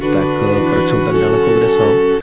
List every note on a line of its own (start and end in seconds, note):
0.00 0.56 D3
0.00 1.10 D4
0.00 2.21 F#4
0.00 1.12 B4
0.57 1.11 E3
1.10 2.21 F#3
1.10 2.21 C#4
1.10 2.21 A4